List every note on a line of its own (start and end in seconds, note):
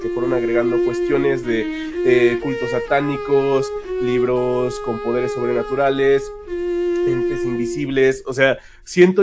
0.00 1.43 F4
1.43 1.91 D#4
1.93 2.41 F4
2.41 2.87 A#4
2.87 3.83 G#4
3.85 4.33 F#4
4.35 6.47 G#4
6.47 7.91 F4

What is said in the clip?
que fueron agregando cuestiones de eh, cultos satánicos, libros con poderes sobrenaturales, entes invisibles. O sea, siento